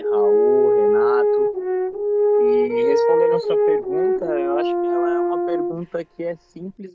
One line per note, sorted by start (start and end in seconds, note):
0.00 1.53 G#4
1.53 1.92 F#4
1.93 2.69 G#4
2.69 3.43 A#4
3.43 3.81 G#4
3.83 4.21 F#4
4.23 5.77 F4